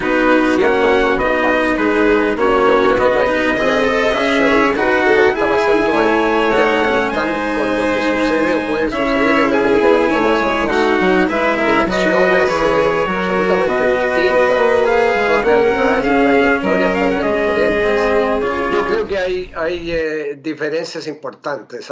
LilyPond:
<<
  \new Staff \with { instrumentName = "trumpet" } { \time 4/4 \tempo 4 = 101 b'4 fis''4 dis''4 b'4 | cis''4 dis''2 e''4 | fis''4 gis''2 fis''4 | gis''2. e''4 |
gis''2 fis''4 e''4 | dis''4 cis''2 dis''4~ | dis''4 f''4 fis''4 f''4 | dis''8 f''16 fis''16 dis''2 cis''4 | }
  \new Staff \with { instrumentName = "violin" } { \time 4/4 fis'2. gis'4 | fis'4. b'8 dis''4. cis''8 | b'8 a'8 gis'4 cis''2 | c''2. cis''4 |
gis'4 cis''4 fis'4 b'8 ais'8 | b'2 ais'4 b'4~ | b'2 ais'4 gis'4 | ais'4 gis'2. | }
  \new Staff \with { instrumentName = "cello" } { \time 4/4 dis'4 cis'4 dis'2 | cis'4 b8 dis'8 gis'8 a'8 gis'4 | fis'4 e'2 dis'8 cis'8 | dis'2. e'4~ |
e'2 dis'4 e'4 | fis'4 gis'4 fis'2~ | fis'4 gis'4 cis'2~ | cis'2 c'4 f'4 | }
  \new Staff \with { instrumentName = "bassoon" } { \time 4/4 b4 ais4 b4 gis4 | ais4 b4 c'4 cis'4 | dis'4 e'4 a2 | gis2. cis'4~ |
cis'8 b8 a8 gis8 a8 fis8 gis4 | fis4 e4 fis4 b,4 | b8 ais4 gis8 ais8 c'8 cis'4 | fis4 gis2 cis4 | }
>>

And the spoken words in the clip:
¿Cierto o, falso? No, yo, yo, creo que no hay ninguna vinculación de, lo que está pasando en Afganistán con lo que sucede o puede suceder en América Latina. Son dos dimensiones eh, absolutamente distintas, dos realidades y trayectorias también diferentes. Yo creo que hay, hay eh, diferencias importantes.